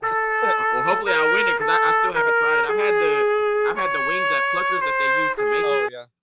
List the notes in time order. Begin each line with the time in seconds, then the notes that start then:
0.02 A4
1.06 A#4
1.59 A4
2.14 A#4
2.68 G#4
3.75 C#5
4.81 C5
5.37 G#4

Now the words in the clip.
Well, hopefully I win it because I, I still haven't tried it. I've had the I've had the wings at Pluckers that they use to make Oh it, yeah.